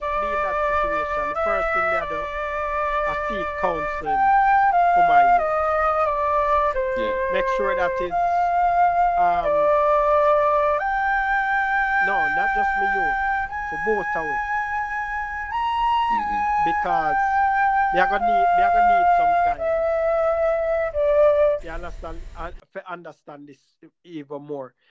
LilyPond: \new Staff \with { instrumentName = "flute" } { \time 4/4 \tempo 4 = 89 d''2 e''4 d''4~ | d''2 g''4 f''4 | dis''4 d''4 c''2 | f''2 d''2 |
g''1 | gis''2. ais''4 | gis''4 g''2 f''4~ | f''4 e''2 d''4 | }